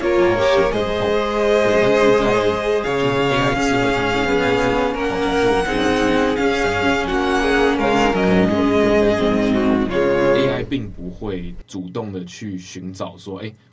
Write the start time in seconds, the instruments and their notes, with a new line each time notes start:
0.00 cello A#3, viola F4, violin A#4 C#5
0.38 viola G4
0.71 cello G#3, viola G#4, violin C5 D#5
2.83 cello C#3, violin C#5 F5
3.53 viola C#4, cello C#4, violin G#4
4.24 cello B3
4.94 cello A#3, violin A#4 F#5
5.65 cello C4, viola D#4, violin G#4
6.35 viola C#4, cello C#4, violin F5
7.07 cello A#3, violin F#4 F#5
7.42 violin G#4
7.76 cello G#3, violin A#4 F5
8.13 cello F#3, violin D#5
8.49 cello G#3, violin G#4
9.17 cello G#2, viola C4
9.53 violin F#4
9.87 cello C#3, viola G#3, violin F4 C#5